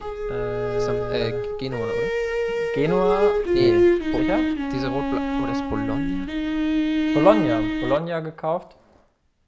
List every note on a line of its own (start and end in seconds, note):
0.00 1.71 G#4
1.71 2.85 A#4
2.86 3.43 G#4
3.45 4.00 F4
4.00 4.56 D#4
4.56 6.27 C#4
6.27 7.97 D#4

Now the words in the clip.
äh, Sam, äh, Genua, oder? Genua? Nee, nee. sicher? Diese rot Oh, das ist Bologna? Bologna. Bologna gekauft.